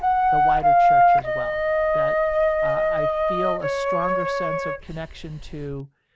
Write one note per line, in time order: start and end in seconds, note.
0.00 0.60 F#5
0.61 1.21 F5
1.23 3.61 D#5
3.61 4.81 C#5